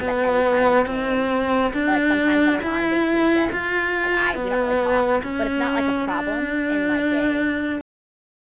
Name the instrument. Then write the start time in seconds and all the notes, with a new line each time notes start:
cello
0.00 B3
0.85 C4
1.73 D4
2.62 E4
3.52 F4
4.34 B3
5.23 C#4
6.09 D4